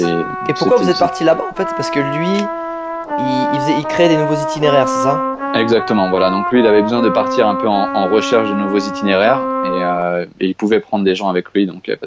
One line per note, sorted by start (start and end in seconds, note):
0.01 1.55 F#4
1.55 3.08 E4
3.08 3.83 D4
3.83 4.60 D#4
4.61 5.37 C4
5.37 5.76 C#4
5.77 6.15 F#4
6.15 6.54 F4
6.55 6.93 D#4
6.93 7.70 C4
7.71 9.23 C#4
9.23 10.00 C4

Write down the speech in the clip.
Et pourquoi vous êtes parti là-bas en fait? Parce que lui, il, il, faisait, il créait des nouveaux itinéraires, c'est ça? Exactement, voilà. Donc lui, il avait besoin de partir un peu en, en recherche de nouveaux itinéraires et, euh, et il pouvait prendre des gens avec lui, donc il n'y a pas